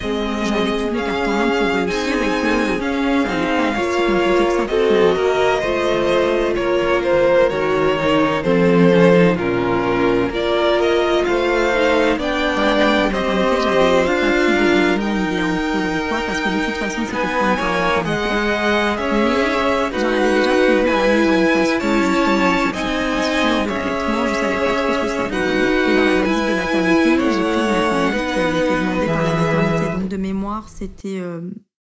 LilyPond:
<<
  \new Staff \with { instrumentName = "violin" } { \time 4/4 \tempo 4 = 64 dis''4 f''4 gis''4 f''4~ | f''4 dis''2 cis''8 c''8 | cis''4 c''4 ais'4 d''8 dis''8 | f''4 g''4 dis''4 f''4 |
g''2~ g''16 gis''4 fis''8.~ | fis''16 e''4 fis''4 gis''4 a''8.~ | a''16 gis''4 e''4.~ e''16 fis''4 | gis''4 fis''2 e''4 | }
  \new Staff \with { instrumentName = "violin" } { \time 4/4 gis'1 | cis''4 a'8 ais'8 c''4 ais'4~ | ais'4 a'4 f'4 ais'4 | c''4 d''4 c''4. ais'8~ |
ais'2~ ais'16 b'8 cis''8 dis''8.~ | dis''16 cis''4 b'2 cis''8.~ | cis''16 dis''4 cis''4.~ cis''16 b'4~ | b'4 cis''4 b'2 | }
  \new Staff \with { instrumentName = "viola" } { \time 4/4 c'4 cis'4 dis'4 cis'8 dis'8 | f'4 fis'4 f'2 | fis'8 dis'8 c'8 cis'16 dis'16 cis'4 f'4~ | f'8 dis'8 d'4 g'4 f'4 |
dis'2.~ dis'16 gis'8.~ | gis'4~ gis'16 fis'4 e'4.~ e'16~ | e'16 dis'4 gis'4.~ gis'16 fis'4 | e'4. dis'16 cis'16 dis'4 gis'4 | }
  \new Staff \with { instrumentName = "cello" } { \time 4/4 gis4 cis'4 c'4 cis'8 c'8 | ais4 c'8 ais8 a4 ais4 | dis4 f4 ais,4 ais4 | a4 b4 c'4 d'4 |
dis'2~ dis'16 b8 ais8 gis8.~ | gis16 cis'4 dis'4 e'4 cis'8.~ | cis'16 c'4 cis'4.~ cis'16 dis'4 | e'4 a4 b4 e4 | }
>>